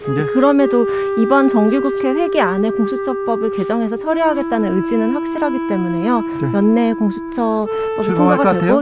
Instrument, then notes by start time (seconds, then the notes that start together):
clarinet
0.00 G#4
0.56 G4
4.09 E4
7.62 A4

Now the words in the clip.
네. 그럼에도 이번 정기국회 회기 안에 공수처법을 개정해서 처리하겠다는 의지는 확실하기 때문에요. 네. 연내 공수처법이 통과가 되고 같아요?